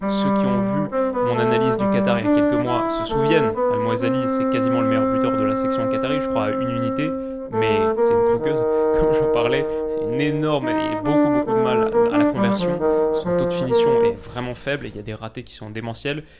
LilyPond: \new Staff \with { instrumentName = "bassoon" } { \time 4/4 \tempo 4 = 136 g2 c'8 b8 a4 | g4 d'4 e'4 a4 | b4 c'2.~ | c'1~ |
c'4 a4 ais4 dis4~ | dis1 | dis'4 d'4 a4 ais8 d'8 | g8 f8 dis4 f4 ais4 | }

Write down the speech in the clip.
Ceux qui ont vu mon analyse du Qatar il y a quelques mois se souviennent. al Ali, c'est quasiment le meilleur buteur de la section qatari, je crois à une unité, mais c'est une croqueuse, comme j'en parlais. C'est une énorme, il a beaucoup beaucoup de mal à la conversion. Son taux de finition est vraiment faible, il y a des ratés qui sont démentiels,